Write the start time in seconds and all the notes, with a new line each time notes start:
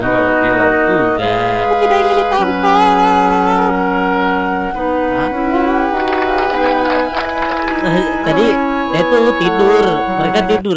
0.00 B3 D#4 F#4 D#5
0.59 A#3
1.18 G#3 G#4 B4 F5
2.37 F#3 C#4 F#5
3.56 A#4
4.74 B3 D#4 B4
5.29 C#4 E4
5.90 D#4 F#4
6.50 B3 D#4
7.09 E4 G#5
7.68 D#4
8.25 C#4 C#5
8.87 B3
9.42 A3 F#5
10.06 F#3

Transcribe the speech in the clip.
enggak lah gila lu. Enggak. aku tidak ingin ditangkap. Mah. Nah, tadi saya tuh lu tidur mereka tidur. tidur,